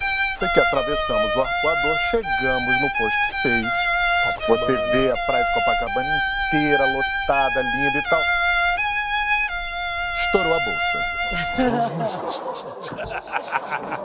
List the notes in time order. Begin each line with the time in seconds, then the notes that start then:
0.00 G5
0.40 F5
0.74 D#5
1.44 F5
2.22 G5
2.94 G#5
3.31 G5
3.63 F5
4.40 D#5
5.14 F5
5.86 G5
7.32 G#5
8.05 F5
8.77 G#5
9.48 F5